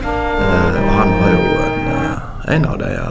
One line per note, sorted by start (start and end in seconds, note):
0.00 0.37 A#3
0.00 0.71 D4
0.00 2.15 A#4
0.00 0.72 F5
0.37 0.72 G#3
0.72 1.07 G3
0.72 1.80 D#4
0.72 2.15 G5
1.07 1.43 F3
1.47 2.15 D#3
1.81 2.15 C#4